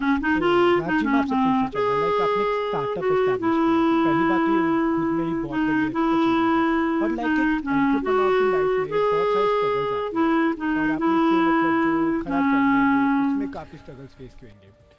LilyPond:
\new Staff \with { instrumentName = "clarinet" } { \time 4/4 \tempo 4 = 142 cis'8 dis'8 f'4 dis'8 cis'8 c'4 | gis'2. fis'4 | e'1~ | e'4 dis'4 e'2~ |
e'4 dis'4 cis'4 fis'4~ | fis'4 gis'2. | e'4 dis'4 e'2~ | e'4 cis'2. | }